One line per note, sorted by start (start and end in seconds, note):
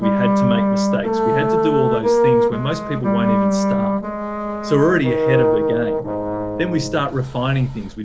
0.00 1.00 G3
1.03 2.02 A3
2.02 2.50 A#3
2.50 3.00 G#3
3.02 4.01 G3
4.01 5.01 G#3
5.02 6.02 D#3
6.03 7.03 G#2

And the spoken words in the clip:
we had to make mistakes we had to do all those things where most people won't even start so we're already ahead of the game then we start refining things. We